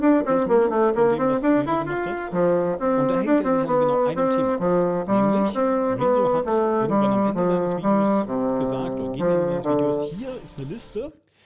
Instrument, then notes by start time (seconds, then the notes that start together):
bassoon
0.00 D4
0.25 C4
0.47 A#3
0.69 A3
0.95 A#3
1.17 C4
1.42 D4
1.65 E4
1.85 F4
2.31 F3
2.79 C4
3.25 D4
3.43 C4
3.66 B3
4.15 C4
4.59 F3
5.06 G3
5.54 C4
5.98 B3
6.45 A3
6.88 G3
7.34 F3
7.82 G3
8.25 C3
9.18 F3
9.62 D3